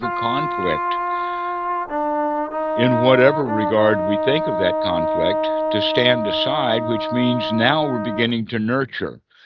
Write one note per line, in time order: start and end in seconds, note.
0.02 1.88 F4
1.88 2.51 D4
2.51 3.44 D#4
3.45 3.74 D4
3.74 8.27 D#4